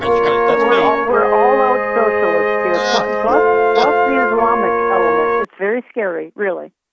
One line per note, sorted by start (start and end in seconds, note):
0.00 1.10 A#3
0.00 0.55 F4
0.00 1.09 A#4
0.00 1.09 C#5
0.55 1.09 C#4
1.09 3.28 G#3
1.09 3.27 G#4
1.09 4.36 C5
1.09 3.31 D#5
3.28 4.37 A3
3.28 5.45 F4
3.28 4.37 F5
4.37 5.45 A#3
4.37 5.45 A#4
4.37 5.45 C#5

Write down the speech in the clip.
That's right. That's we're me. all, we're all out socialists here. Uh. Plus, plus plus the Islamic element. It's very scary, really.